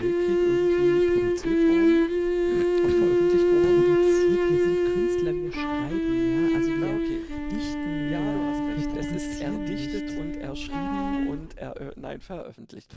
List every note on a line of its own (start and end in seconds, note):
0.00 1.38 F4
1.44 2.08 E4
2.08 5.53 F4
5.54 5.88 D4
5.90 7.27 E4
7.27 10.68 D4
10.68 11.37 C#4